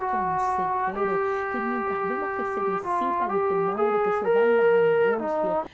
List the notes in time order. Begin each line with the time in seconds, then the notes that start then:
0.00 F#4
0.95 G4
2.83 F4
3.29 G4
3.77 G#4
4.24 A#4
5.18 D#4